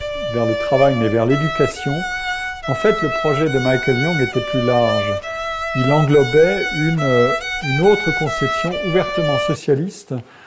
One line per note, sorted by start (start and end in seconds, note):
0.00 1.29 D5
1.29 1.72 E5
1.75 2.62 F#5
2.62 3.46 E5
3.46 4.33 F#5
4.33 5.20 D5
5.22 6.09 E5
6.09 6.96 F#5
6.98 7.40 E5
7.40 7.62 F#5
7.62 7.83 G5
7.83 8.26 F#5
8.26 8.69 E5
8.71 9.56 D5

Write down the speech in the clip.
vers le travail, mais vers l'éducation. En fait, le projet de Michael Young était plus large. Il englobait une, une autre conception ouvertement socialiste